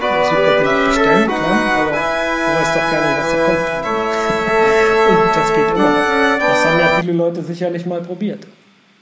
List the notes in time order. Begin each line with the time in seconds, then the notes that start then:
0.00 B3 F#4 B4 D5
0.34 G4
0.63 C#4 E5
0.95 A4
1.27 D#4 F#4 B4 F#5
1.91 E4 G#5
3.20 E3
3.82 A3 C#5 E5
4.46 A4
5.74 D4 D5 F#5
6.07 C#4
6.38 B3 D4 G5
6.69 E4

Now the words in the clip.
super billig bestellen, klar, aber du weißt doch gar nicht, was da kommt. Und das geht immer noch. Das haben ja viele Leute sicherlich mal probiert.